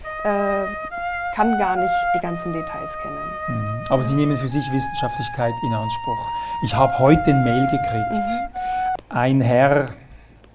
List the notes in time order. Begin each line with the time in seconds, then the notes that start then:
0.03 D#5
0.90 F5
1.36 F#5
1.76 F5
2.24 D#5
4.48 G#5
5.38 A#5
6.69 F5
8.51 F#5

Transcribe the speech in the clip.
äh, kann gar nicht die ganzen Details kennen. Aber Sie nehmen für sich Wissenschaftlichkeit in Anspruch. Ich habe heute ein Mail gekriegt. Mhm. Ein Herr,